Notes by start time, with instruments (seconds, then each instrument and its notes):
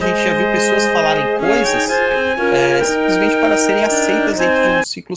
0.00 cello G#3, horn G#4, clarinet C5, trumpet D#5
1.39 cello C#4, clarinet C#5, trumpet F5
1.64 cello D#4, trumpet G5
1.88 cello F4, clarinet C5, trumpet G#5
2.14 cello C4
2.36 cello C#4, horn F4, clarinet A#4
2.56 cello A#3
2.79 horn D#4, trumpet G5
2.86 cello D#4
3.89 cello D4
4.36 cello C4, clarinet C5, trumpet G#5